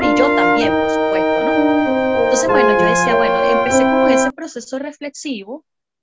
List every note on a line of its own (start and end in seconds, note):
0.00 0.63 D4
0.00 0.61 F4
0.00 1.84 A#4
0.00 0.60 F5
0.60 2.44 D#4
0.60 1.54 D#4
0.60 2.43 G5
1.54 1.85 D4
1.85 2.15 C4
1.85 3.07 C5
2.15 2.45 A#3
2.47 2.76 G#3
2.47 3.69 F4
2.47 3.08 G#5
2.76 3.06 F3
3.06 3.67 A#3
3.06 3.66 C#5
3.06 4.30 G5
3.66 4.30 C4
3.66 4.30 E4
3.66 4.27 C5